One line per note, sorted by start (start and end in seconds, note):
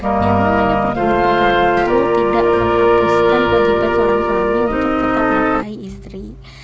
0.00 0.95 G3
0.00 0.94 A#3
0.00 0.95 A#4
0.00 0.94 D#5
0.94 1.90 A3
0.94 4.69 F4
0.94 1.86 C5
0.94 1.88 F5
1.86 4.70 A#3
1.86 5.14 A#4
1.86 4.66 D5
4.66 5.63 C4
4.66 5.62 D#4
4.66 5.60 D#5
5.16 5.63 A4